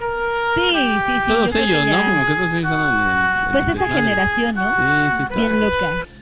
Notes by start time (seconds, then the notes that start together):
0.00 A#4
0.72 G4
1.51 G#4
2.62 F#4
3.76 G#4
4.55 F#4
5.30 B4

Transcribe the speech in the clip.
Sí, sí, sí. Todos yo creo que ellos, ya- ¿no? Como que todos ellos andan en el. en Pues el esa desmadre. generación, ¿no? Sí, sí, está. Bien loca.